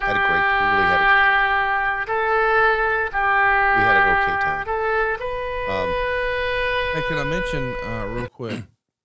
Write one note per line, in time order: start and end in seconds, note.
0.00 2.06 G4
2.07 3.10 A4
3.12 4.66 G4
4.66 5.17 A4
5.19 8.28 B4